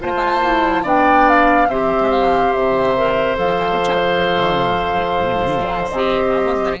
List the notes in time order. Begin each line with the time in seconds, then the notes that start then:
0.00 F4 C5 A5
0.42 E4
0.83 B3 D4 D5 G5
1.28 F5
1.67 C4 G4 C5 E5
2.10 F5
2.52 C3 E5
2.96 A#4
3.36 F3 A4 F5
5.90 C4 G4 D#5